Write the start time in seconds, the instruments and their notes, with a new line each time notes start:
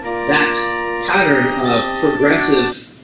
0.00 double bass A#3, saxophone F4, oboe D5, clarinet A#5
1.10 double bass D#4, saxophone G4, oboe D#5
1.38 double bass D4
1.64 double bass C4, clarinet A5
2.19 double bass D4, saxophone F#4, oboe D5